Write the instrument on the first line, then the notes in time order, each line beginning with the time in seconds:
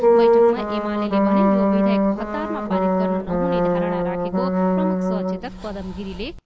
bassoon
0.00 A#3
0.55 G#3
1.09 G3
2.15 G#3
2.68 F#3
3.27 F3
4.31 F#3